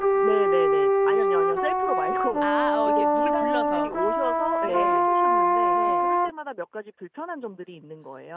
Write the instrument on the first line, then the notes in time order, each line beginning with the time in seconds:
trombone
0.00 G4
1.56 F#4
2.33 D4
3.93 E4
4.72 F4